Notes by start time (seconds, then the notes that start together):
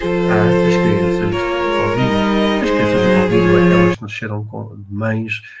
0.00 F3 F4 A4 C5
1.30 A#3 A#4 C#5
1.64 G#3
1.97 G3 D#4 D#5
2.62 G#3 G#4 C5
2.95 F#3
3.28 F3 F4 C#5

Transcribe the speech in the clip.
há as crianças do Covid. As crianças do Covid não é aquelas que nasceram com mães